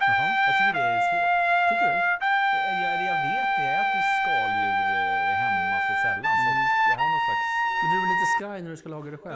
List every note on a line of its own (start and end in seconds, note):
0.00 0.73 G5
0.74 2.20 F5
2.20 6.23 G5
6.23 6.96 A5
6.97 8.40 A#5